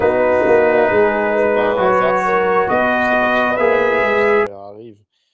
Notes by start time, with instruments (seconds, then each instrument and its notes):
0.00 tuba B3, trombone D#4, horn F#4, trumpet B4
0.46 tuba A#3
0.90 tuba G#3, horn G#4
1.34 horn B4
1.76 tuba F#3, trombone F#4, trumpet C#5
2.25 horn A#4
2.68 tuba B3, horn B4, trumpet D#5
3.56 tuba A#3, trombone G#4, trumpet E5
4.01 tuba G#3